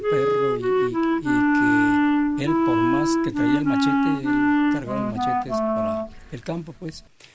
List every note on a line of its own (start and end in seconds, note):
0.00 0.59 G#4
0.59 0.89 F#4
0.90 1.21 E4
1.21 2.42 D4
2.42 3.31 E4
3.31 3.61 D4
3.61 4.21 C#4
4.21 4.81 D4
4.82 5.12 G#3
5.13 5.44 B3
5.47 6.07 A3